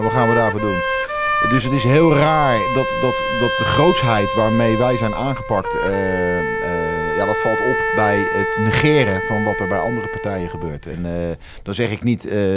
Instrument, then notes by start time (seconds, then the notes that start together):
oboe
0.00 A4
0.57 C5
1.07 D5
1.62 C5
5.63 A#4
5.91 A4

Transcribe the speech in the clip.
wat gaan we daarvoor doen? Dus het is heel raar dat, dat, dat de grootsheid waarmee wij zijn aangepakt, eh, eh, ja, dat valt op bij het negeren van wat er bij andere partijen gebeurt. En eh, dan zeg ik niet